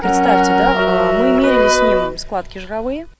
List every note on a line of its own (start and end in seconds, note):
0.00 1.41 F#3
0.00 0.70 C#4
0.00 1.41 A#4
0.00 0.70 F#5
0.72 2.14 F#4
0.72 1.42 E5
1.41 2.11 B3
1.41 2.11 B4
1.41 2.12 D#5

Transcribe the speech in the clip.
представьте, да, а, мы мерили с ним складки жировые,